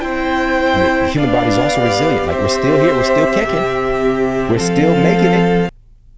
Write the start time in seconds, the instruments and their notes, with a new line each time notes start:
0.00 cello C4, viola E4, violin C5 G5
1.14 cello B3, viola D4, violin D5 F5
1.73 viola G4
2.29 cello C4, violin C5 E5
3.42 cello C3, viola C4, violin G4
4.56 cello F3, violin A4 F5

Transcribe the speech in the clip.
And the, the human body is also resilient. Like we're still here, we're still kicking, we're still making it.